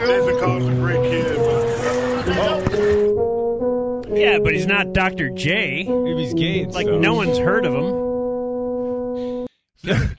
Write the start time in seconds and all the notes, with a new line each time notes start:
0.03 B3
0.45 B2
0.90 B3
1.36 A#3
1.79 B3
2.25 F#3
2.71 G#3
3.17 A#3
3.59 B3
4.09 G#3
4.52 F#3
5.86 B3
6.30 E3
6.53 F#3
6.78 G#3
6.97 E3
7.24 B3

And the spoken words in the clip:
that. Jason Collins is a great kid, but Oh, yeah, but he's not Dr. J. If he's gay and Like stuff. no one's heard of him. Kevin,